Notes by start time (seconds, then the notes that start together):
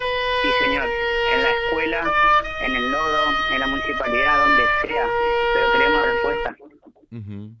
0.00 B4
0.80 A#4
2.03 D5
2.43 D#5
4.03 D5
4.89 A#4